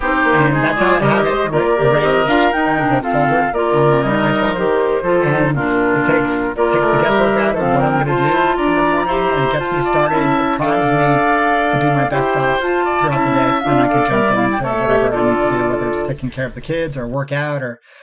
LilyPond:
<<
  \new Staff \with { instrumentName = "flute" } { \time 4/4 \tempo 4 = 119 c''4. d''8 dis''4 d''4 | dis''8 f''8 g''4 f''4 d''4 | dis''4 c''2 ais'4~ | ais'4 d''4 e''4 f''8 g''8 |
a''4 ais''2 a''4~ | a''4 f''2. | g''4 a''2 f''4 | e''8 f''16 g''16 e''4 d''2 | }
  \new Staff \with { instrumentName = "oboe" } { \time 4/4 g'4 gis'4 ais'8 c''8 ais'4~ | ais'2 a'4 ais'4~ | ais'2 a'4 f'4~ | f'4 ais'2 a'8 ais'8 |
c''4 d''4 c''4. d''8 | e''4 d''2. | c''4. d''8 e''4. d''8~ | d''4 cis''4 a'2 | }
  \new Staff \with { instrumentName = "clarinet" } { \time 4/4 dis'4. f'8 g'4 f'8 g'16 gis'16 | g'8 f'8 dis'8 d'8 c'4 f'4 | dis'4 g'4 f'8 dis'8 d'4~ | d'4 f'4 g'4 c'4 |
f'2 g'4 f'4 | e'4 a'2. | g'4 f'4 e'4 f'8 a'8 | ais'8 e'8 a'8 g'8 f'2 | }
  \new Staff \with { instrumentName = "bassoon" } { \time 4/4 c'8 ais8 gis4 g8 gis8 ais4 | c'8 d'8 dis'4 f'4 ais4 | g4 dis4 f4 ais,4~ | ais,4 ais8 a8 g4 f4 |
f'8 e'8 d'4 e'4 f'4 | cis'4 d'2. | e'4 f'4 cis'4 d'4 | g4 a4 d2 | }
>>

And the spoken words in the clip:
And that's how I have it re- arranged as a folder on my iPhone. And it takes takes the guesswork out of what I'm going to do in the morning and it gets me started. It primes me to be my best self throughout the day. So then I could jump into whatever I need to do, whether it's taking care of the kids or work out or,